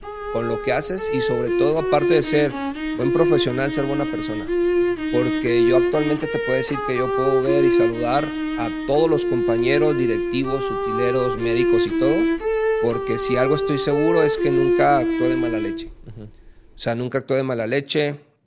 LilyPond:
\new Staff \with { instrumentName = "viola" } { \time 4/4 \tempo 4 = 121 gis'2 a'4 f'8 fis'8 | f'8 dis'8 cis'8 dis'8 f'4 dis'4~ | dis'4 f'4 dis'4 f'4 | dis'8 ais'4 gis'8 g'4 f'4 |
dis'2 f'2~ | f'4 g'2 f'4 | e'4 a'4 g'2 | a'4 f'4 e'2 | }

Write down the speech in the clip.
con lo que haces y sobre todo, aparte de ser buen profesional, ser buena persona porque yo actualmente te puedo decir que yo puedo ver y saludar a todos los compañeros, directivos, utileros, médicos y todo, porque si algo estoy seguro es que nunca actué de mala leche. O sea, nunca actué de mala leche,